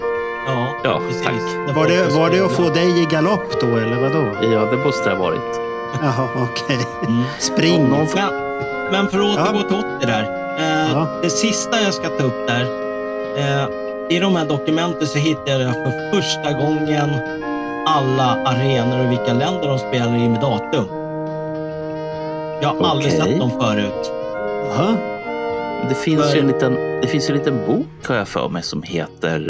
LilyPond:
<<
  \new Staff \with { instrumentName = "trumpet" } { \time 4/4 \tempo 4 = 69 d''4 c''2 d''4 | dis''4 f''4 d''2~ | d''8 dis''4 f''4 fis''4 f''8~ | f''8 dis''2.~ dis''8~ |
dis''2 g''2 | gis''4 g''4 f''2 | g''1 | f''2 dis''2 | }
  \new Staff \with { instrumentName = "horn" } { \time 4/4 ais'4 a'4 c''4 ais'4~ | ais'4 c''4 ais'2~ | ais'8 gis'2 fis'4 cis''8~ | cis''8 gis'2.~ gis'8~ |
gis'2 ais'2~ | ais'4 c''2 ais'4~ | ais'2. c''4~ | c''4 ais'8 gis'8 g'2 | }
  \new Staff \with { instrumentName = "trombone" } { \time 4/4 f'1 | g'4 f'2.~ | f'8 dis'4 cis'8 c'8 cis'4.~ | cis'8 c'2.~ c'8~ |
c'2 dis'2 | f'4 dis'2 d'4 | dis'1~ | dis'4 d'4 ais2 | }
  \new Staff \with { instrumentName = "tuba" } { \time 4/4 ais4 f4 a4 ais4 | a8 g8 a4 ais2~ | ais8 c'4 cis'4 ais4 fis8~ | fis8 gis2.~ gis8~ |
gis2 dis4 dis'4 | d'4 c'8 ais8 gis4 ais4 | dis2 dis'8 d'8 c'8 ais8 | gis4 ais4 dis2 | }
>>